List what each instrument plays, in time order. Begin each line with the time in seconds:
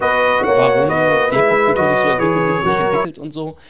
0.00 tuba B3, trombone F#4, horn B4, trumpet D#5
0.43 tuba A#3, horn C#5, trumpet F#5
0.88 tuba B3, horn B4, trumpet D#5
1.08 tuba A#3
1.31 tuba G#3, trombone E4, trumpet E5
1.75 tuba F#3, trombone F#4, trumpet D#5
2.18 tuba E3, trombone G#4, trumpet C#5
2.63 tuba F#3, trombone F#4, horn A#4
2.93 trombone E4